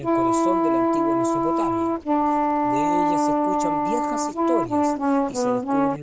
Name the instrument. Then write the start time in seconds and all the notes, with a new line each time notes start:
saxophone
0.00 E4
2.02 D4
4.32 E4
4.67 D4
4.97 C#4
5.31 B3
5.63 C#4